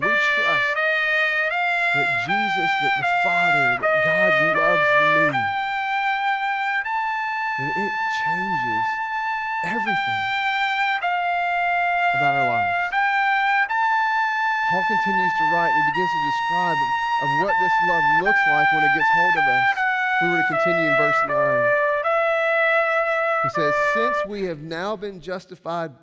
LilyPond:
\new Staff \with { instrumentName = "trumpet" } { \time 4/4 \tempo 4 = 79 d''4 dis''4 f''4 g''4 | f''4 dis''4 d''4 g''4~ | g''4 a''2.~ | a''4 g''4. f''4.~ |
f''4 g''4 a''2~ | a''4 ais''2 a''4 | g''4 a''8 g''8 fis''4 e''4 | d''4 e''2 d''4 | }